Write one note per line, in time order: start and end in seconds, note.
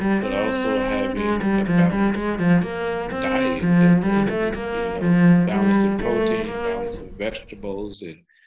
0.00 0.22 G3
0.22 1.16 C4
1.16 1.40 G#3
1.42 1.66 G3
1.67 1.90 F3
1.90 2.14 G3
2.15 2.38 G#3
2.38 2.62 F3
2.62 3.10 A#3
3.11 3.59 C4
3.61 4.02 F3
4.02 4.26 G3
4.29 4.53 A3
4.54 5.00 A#3
5.00 5.48 F3
5.51 5.99 G3
6.01 6.45 A3
6.45 6.93 A#3